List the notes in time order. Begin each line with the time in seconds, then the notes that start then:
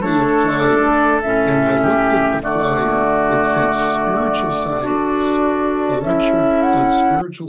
0.00 A3 D4 A4 C#5
0.59 D5
1.22 A2 C#4 E5
1.82 G4
2.41 D3 A3 F#4 D5
4.81 D4 F#4 A4
5.99 C#4 E4 E5
6.62 F#5